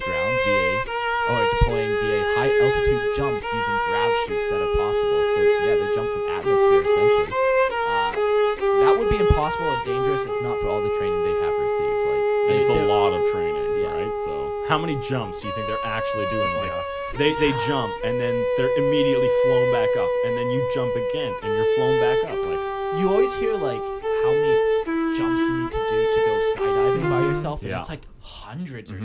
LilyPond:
\new Staff \with { instrumentName = "violin" } { \time 4/4 \tempo 4 = 70 c''4 ais'4 gis'2 | ais'4 gis'2~ gis'8 g'8 | gis'8 c''8 ais'8 gis'8 g'8 gis'8 ais'8 g'8 | gis'1~ |
gis'2 cis''2 | ais'4 b'2.~ | b'4 a'4 g'2 | a'4 e'4 a'4 g'8 f'8 | }